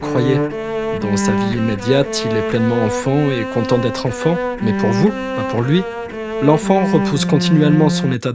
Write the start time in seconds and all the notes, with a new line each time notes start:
0.00 D3
0.50 A3
1.01 G3
1.55 C4
1.79 B3
2.03 A3
2.55 B3
3.04 C4
4.07 B3
4.59 G3
5.07 C4
5.58 A#3
6.11 A3
6.61 G3
7.12 F3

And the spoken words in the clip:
croyez. Dans sa vie immédiate, il est pleinement enfant et content d'être enfant, mais pour vous, pas pour lui. L'enfant repousse continuellement son état